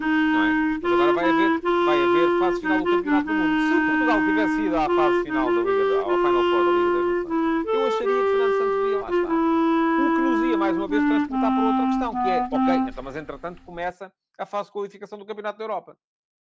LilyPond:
\new Staff \with { instrumentName = "clarinet" } { \time 4/4 \tempo 4 = 149 dis'2 f'4 e'4 | f'2~ f'8 dis'8 f'8 d'8 | dis'1 | f'4 dis'8 f'8 g'4 f'4~ |
f'2 e'4 a'4 | g'2~ g'8 f'8 e'4~ | e'2. d'4 | c'2 b4 c'4 | }